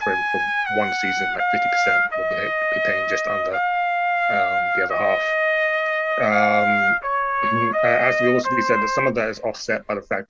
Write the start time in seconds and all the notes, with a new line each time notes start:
0.00 G#5
0.66 F#5
1.38 F5
2.11 D#5
3.52 F5
4.89 D#5
6.31 F5
7.02 C#5
7.72 D#5
8.44 C5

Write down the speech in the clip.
for him for one season, like 50%, will be, be paying just under um, the other half. Um, uh, as we also said that some of that is offset by the fact